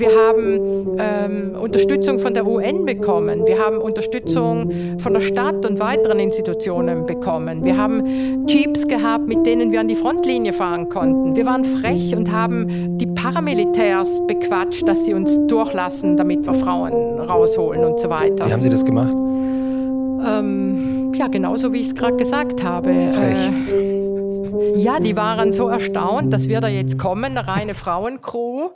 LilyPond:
\new Staff \with { instrumentName = "tuba" } { \time 4/4 \tempo 4 = 71 a8 g8 fis4 g4. gis8 | a4 e8 f8 g4 a4 | b4 c'4 d'4 e'4 | f'4 c'4 f2 |
f'4. e'8 d'8 cis'8 d'8 c'8 | ais8 a8 ais8 g8 c'2~ | c'2 b4 c'4 | g4 gis8 f8 g4 c4 | }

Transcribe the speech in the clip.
wir haben ähm, Unterstützung von der UN bekommen. Wir haben Unterstützung von der Stadt und weiteren Institutionen bekommen. Wir haben Jeeps gehabt, mit denen wir an die Frontlinie fahren konnten. Wir waren frech und haben die Paramilitärs bequatscht, dass sie uns durchlassen, damit wir Frauen rausholen und so weiter. Wie haben Sie das gemacht? Ähm, ja, genauso wie ich es gerade gesagt habe. Frech. Äh, ja, die waren so erstaunt, dass wir da jetzt kommen, eine reine Frauencrew